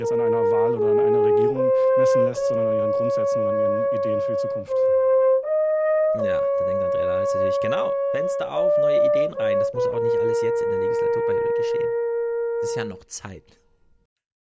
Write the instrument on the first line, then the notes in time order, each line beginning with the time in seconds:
horn
0.00 A#4
0.76 G#4
1.54 C5
2.33 C#5
4.68 C5
5.43 D#5
6.18 C#5
8.54 D5
9.33 C#5
9.74 B4
9.92 A#4